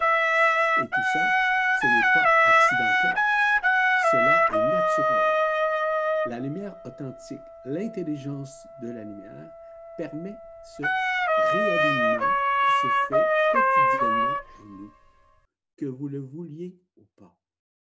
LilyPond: \new Staff \with { instrumentName = "trumpet" } { \time 4/4 \tempo 4 = 133 e''2 fis''2 | gis''8 fis''8 e''4 fis''4 gis''4 | fis''4 e''4 dis''2~ | dis''2 e''2~ |
e''1~ | e''1 | fis''4 dis''2 cis''4~ | cis''4 dis''4 c''4 cis''4 | }